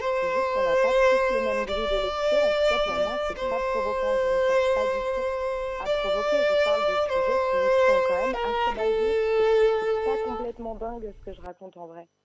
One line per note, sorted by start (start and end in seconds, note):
0.00 1.67 C5
1.68 3.34 D5
3.36 5.85 C5
5.85 7.09 D5
7.09 8.33 C5
8.33 8.75 A#4
8.78 10.45 A4